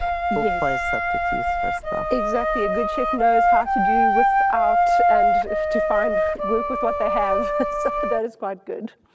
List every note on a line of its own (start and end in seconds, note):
0.00 1.81 F5
1.82 3.17 D#5
3.17 3.63 F5
3.64 4.52 G5
4.52 5.43 F5
5.45 6.36 D#5
6.37 8.19 D5